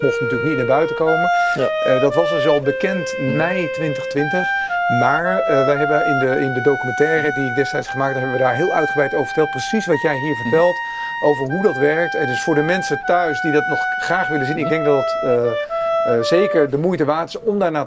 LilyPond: \new Staff \with { instrumentName = "clarinet" } { \time 4/4 \tempo 4 = 115 ais'2 f''4 dis''4 | d''4 c''2. | g''4 f''4 e''4 f''4 | fis''2. g''4~ |
g''2. ais''4~ | ais''2 g''2~ | g''4 fis''2. | e''4. d''8 e''4 d''4 | }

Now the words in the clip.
mocht natuurlijk niet naar buiten komen. Ja. Dat was dus al bekend mei 2020. Maar wij hebben in de, in de documentaire die ik destijds gemaakt heb, hebben we daar heel uitgebreid over verteld. Precies wat jij hier vertelt over hoe dat werkt. En dus voor de mensen thuis die dat nog graag willen zien, ik denk dat het eh, eh, zeker de moeite waard is om daarnaar